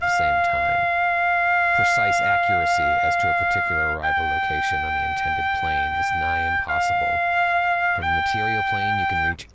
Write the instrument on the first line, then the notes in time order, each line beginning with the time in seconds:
trumpet
0.00 F5
4.02 G5
6.67 F5
8.01 G5